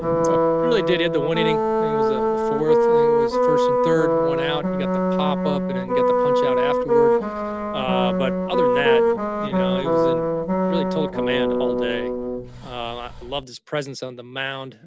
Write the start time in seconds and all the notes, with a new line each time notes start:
0.00 E3
1.33 A3
2.66 A#3
3.30 B3
3.95 E3
4.62 F#3
5.87 B3
6.87 A#3
7.20 G#3
7.86 F#3
8.50 B3
8.82 A#3
9.16 G#3
9.51 F#3
9.83 E3
10.46 F#3
11.12 B2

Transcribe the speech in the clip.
Uh, really did. He had the one inning. I think it was uh, the fourth. I think it was first and third, one out. You got the pop up and then got the punch out afterward. Uh, but other than that, you know, it was in really total command all day. Uh, I loved his presence on the mound.